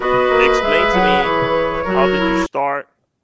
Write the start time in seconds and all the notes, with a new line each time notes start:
0.00 B3 F#4 B4 D#5
0.29 A#3
0.60 G#3 G#4 E5
0.92 F#3 F#5
1.23 E3 C#5
1.84 F#3 F#4 A#4
2.16 E4